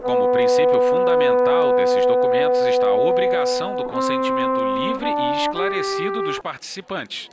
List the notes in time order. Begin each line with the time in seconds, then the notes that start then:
0.00 B3
3.92 C4
5.00 D4
5.54 G4